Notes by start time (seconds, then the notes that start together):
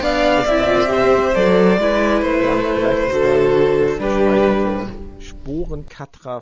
0.00 B3 D4 D5 F5
0.46 C4 E4 E5
0.66 F4
0.86 G4 C5
1.34 F#3 A4 D5
1.77 G#3 E4 B4
2.21 A3 C5
3.09 D3 F#4 A4
3.97 G3 D4 G4 B4